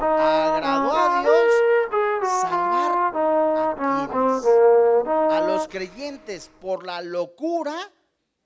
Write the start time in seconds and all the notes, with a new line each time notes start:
0.00 D#4
0.62 C#4
0.94 F4
1.24 A#4
1.91 G#4
2.20 F#4
2.50 F4
3.13 D#4
3.76 C#4
4.12 C4
4.42 A#3
5.05 D#4